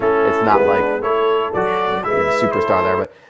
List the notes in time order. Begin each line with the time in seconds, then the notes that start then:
0.00 A3 C#4 E4 A4
0.50 G#3 B3 B4
0.77 D4
1.01 A3 E4 A4 C#5
1.53 F#3 F#4 D5
2.03 G#3 E4 B4 E5
2.51 A3 A4 C5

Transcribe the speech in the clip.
it's not like you know you had a superstar there. But